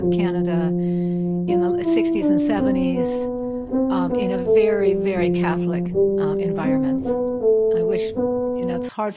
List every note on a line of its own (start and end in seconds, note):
0.00 1.47 F3
1.47 1.83 F4
1.83 2.20 E4
2.20 2.57 D4
2.58 2.94 C4
2.94 3.68 B3
3.71 4.08 C4
4.09 4.45 B3
4.45 4.79 A3
4.79 5.16 G3
5.18 5.92 F3
5.93 6.63 G3
6.63 7.00 C4
7.04 7.40 B3
7.40 8.14 A3
8.15 8.89 B3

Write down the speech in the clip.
of Canada in the 60s and 70s um, in a very, very Catholic uh, environment. I wish, you know, it's hard